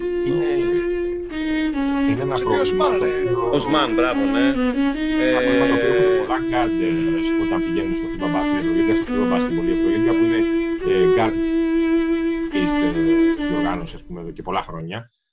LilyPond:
\new Staff \with { instrumentName = "viola" } { \time 4/4 \tempo 4 = 139 f'2. dis'4 | cis'4 fis'2.~ | fis'8 dis'8 e'8 cis'4 b8 cis'8 dis'8~ | dis'8 cis'4 fis'4 e'4.~ |
e'2. d'4 | e'4 b4 e'2~ | e'4 fis'4 e'2~ | e'4 d'4 e'4 d'4 | }